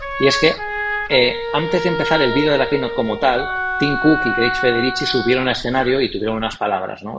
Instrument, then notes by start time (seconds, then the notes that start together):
oboe
0.00 C#5
0.57 G#4
1.10 A#4
3.34 F#4